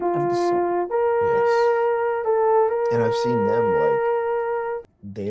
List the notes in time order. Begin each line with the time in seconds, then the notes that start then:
0.00 F4
0.89 A#4
2.24 A4
2.69 A#4